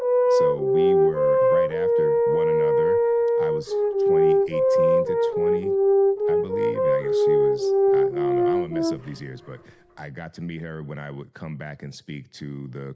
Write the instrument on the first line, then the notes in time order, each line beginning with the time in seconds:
horn
0.00 B4
0.57 G4
1.12 C5
1.70 A#4
3.67 G#4
3.91 G4
4.50 C5
5.05 A#4
5.31 G#4
5.61 G4
6.16 G#4
6.49 A#4
6.74 C5
7.01 G#4
7.57 G4
8.11 F4
8.70 E4